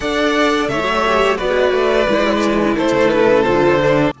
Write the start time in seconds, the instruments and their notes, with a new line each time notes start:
0.00 cello D4, viola A4, violin D5 F#5
0.68 cello A3, violin C#5 E5
1.05 viola G4
1.37 cello B3, viola F#4, violin B4 D5
1.72 cello A3
2.08 cello G#3, viola E4
2.76 cello A3, violin A4 C5
3.10 violin B4
3.42 cello D3, viola F4, violin C5
3.81 viola D4